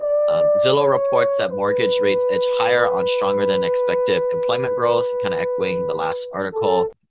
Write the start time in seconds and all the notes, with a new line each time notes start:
0.00 D5
0.77 C#5
1.49 B4
6.52 A4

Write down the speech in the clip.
Um, Zillow reports that mortgage rates edge higher on stronger than expected employment growth, kind of echoing the last article.